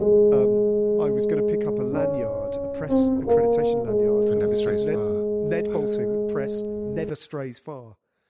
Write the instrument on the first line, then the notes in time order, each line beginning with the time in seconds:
tuba
0.00 G#3
1.92 C#4
2.89 C4
3.26 A#3
3.86 G#3